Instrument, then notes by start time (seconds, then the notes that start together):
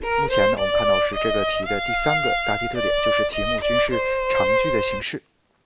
violin
0.02 A#4
0.29 C5
0.57 D5
1.12 D#5
1.65 F5
2.74 D5
3.32 D#5
3.61 D5
3.90 C5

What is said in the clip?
目前呢，我们看到是这个题的第三个答题特点，就是题目均是长句的形式。